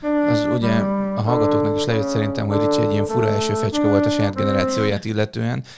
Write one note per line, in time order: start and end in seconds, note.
0.02 0.60 D4
0.60 1.22 G3
1.25 1.87 D3
1.87 2.47 C#3
2.47 3.08 D3
3.08 3.70 A3
3.71 4.33 D4
4.35 4.91 C4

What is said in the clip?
az ugye a hallgatóknak is lejött szerintem, hogy Ricsi egy ilyen fura első fecske volt a saját generációját illetően.